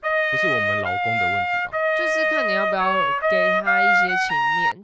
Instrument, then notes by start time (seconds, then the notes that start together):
trumpet
0.03 D#5
0.84 F5
1.71 D#5
2.77 C#5
3.21 D#5
3.65 F5
4.08 F#5
4.29 A#5